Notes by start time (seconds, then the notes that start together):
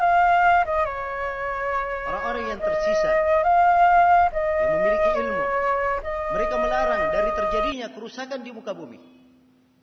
0.00 F5
0.65 D#5
0.85 C#5
2.59 D#5
3.43 F5
4.32 D#5
5.14 C#5
6.02 D#5